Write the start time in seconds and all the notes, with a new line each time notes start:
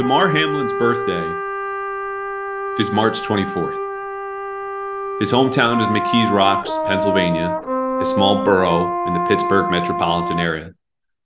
0.00 G4
5.69 F4
6.67 D#4
7.62 C4
8.56 F4